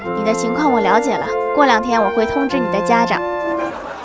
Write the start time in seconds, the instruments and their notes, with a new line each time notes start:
0.00 tuba F3, trombone C4, horn A4, trumpet F5
0.64 tuba A#3, trombone D4, horn A#4
1.23 tuba A3, trombone F4, horn C5
1.88 tuba A#3, horn A#4, trumpet G5
2.15 trombone E4
2.48 tuba F3, trombone F4, horn C5, trumpet A5
3.12 tuba F4, horn D5
3.41 tuba E4
3.57 trumpet G5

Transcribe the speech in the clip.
：“你的情况我了解了，过两天我会通知你的家长。